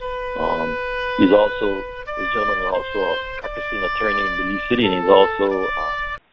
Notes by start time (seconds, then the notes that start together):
0.00 B4
2.06 D5
2.72 C5
3.43 D5
4.82 A4
5.50 D5